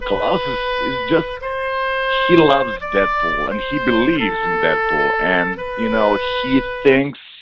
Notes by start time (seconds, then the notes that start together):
0.00 B4
1.41 C5
2.80 D5
3.49 C5
4.19 A4
5.57 B4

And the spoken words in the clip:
colossus is just he loves deadpool and he believes in deadpool and you know he thinks